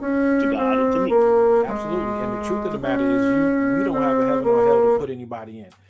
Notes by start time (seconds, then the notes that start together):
0.00 C#4
0.56 C4
1.09 A#3
1.67 G#3
2.81 C#4
3.91 C4
4.43 A#3